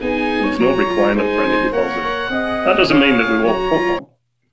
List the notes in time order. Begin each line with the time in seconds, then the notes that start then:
0.00 B3 D#4 G#4 G#5
0.43 C#5
0.57 F#3 F#4 A#5
0.86 F4
1.14 G#3 D#4 C5 G#5
1.71 A#3 A#4 C#5 F#5
2.29 C4 G#4 D#5
2.88 C#4 C#5 F5
3.43 F#3 F#4 A#5
3.73 F4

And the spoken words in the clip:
there was no requirement for any deposit. That doesn't mean that we won't put one.